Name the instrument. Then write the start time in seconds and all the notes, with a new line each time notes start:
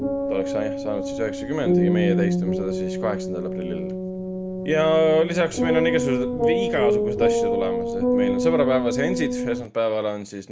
tuba
0.00 C#4
1.64 F3
2.45 F#3
5.57 B3
6.38 A#3
6.75 G#3
7.19 A#3
8.00 B3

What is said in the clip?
ta oleks saanud siis üheksakümmend ja meie tähistame seda siis kaheksandal aprillil ja lisaks meil on igasuguseid, igasuguseid asju tulemas, et meil on sõbrapäeva seansid, esmaspäeval on siis